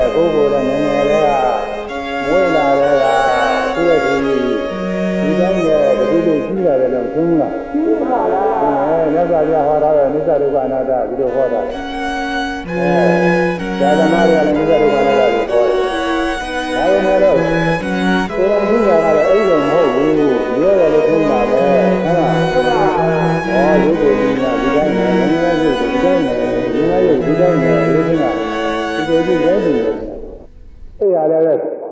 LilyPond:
<<
  \new Staff \with { instrumentName = "violin" } { \time 4/4 \tempo 4 = 64 dis''2 f''4 fis''4 | f''8 dis''2~ dis''8 f''4~ | f''1~ | f''8 fis''4 gis''4 fis''4 f''8~ |
f''8 fis''2 gis''8 fis''8 e''8~ | e''4. dis''2 fis''8~ | fis''8 gis''4 fis''2~ fis''8~ | fis''4 e''4 fis''2 | }
  \new Staff \with { instrumentName = "violin" } { \time 4/4 c''2 cis''2~ | cis''2 c''4 cis''4~ | cis''1~ | cis''4. b'4 ais'4 b'8~ |
b'8 cis''4 b'4.~ b'16 ais'16 b'8~ | b'8 cis''4 b'2~ b'8~ | b'4 ais'8 b'8 cis''8 ais'8 b'4~ | b'8 a'8 gis'4 cis''4 b'8 a'8 | }
  \new Staff \with { instrumentName = "viola" } { \time 4/4 gis'2. ais'4 | gis'4 ais'4 gis'2~ | gis'1~ | gis'8 cis'4 f'4 cis'4 gis'8~ |
gis'8 fis'8 e'8 dis'4 e'8 cis'8 gis'8~ | gis'8 fis'2 gis'4 fis'8~ | fis'4 e'8 dis'8 cis'8 e'4 cis'8 | dis'4 e'2 dis'4 | }
  \new Staff \with { instrumentName = "cello" } { \time 4/4 gis2 cis'4 ais8 c'8 | cis'4 fis4 gis4 cis'4~ | cis'1 | b8 ais4 f4 fis4 gis8~ |
gis8 ais4 b4 e8 fis8 gis8~ | gis8 ais4 b8 ais8 gis8 fis8 e8 | dis8 e8 fis8 gis8 ais8 fis8 b4 | b,4 e4 a4 b4 | }
>>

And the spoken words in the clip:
ကိုယ်ကိုယ်လည်းငယ်ငယ်တည်းကမွေးလာတဲ့ကသူရတိဒီတိုင်းပဲတတိတိကြီးလာတယ်လို့သိဘူးလားရှင်းနေပါဗျာအဲမြတ်စွာဘုရားဟောထားတဲ့နိစ္စဒုက္ခအနတ္တဒီလိုဟောတာအဲဆရာသမားတွေကလည်းနိစ္စဒုက္ခအနတ္တတွေဟောတယ်ဒါပေမဲ့လို့ကိုယ်တိုင်သိတာကတော့အဲ့လိုမဟုတ်ဘူးမြဲတယ်လို့ထင်တာပဲဟုတ်လားမှန်ပါဗျာဩရုပ်ကိုကြီးများဒီတိုင်းပဲငယ်ငယ်ကရုပ်ဒီတိုင်းပဲအရင်ကရုပ်ဒီတိုင်းပဲဒီလိုထင်တာဒီကိုကြီးဒီတိုင်းတည်တယ်ထင်တာသိရတယ်လေ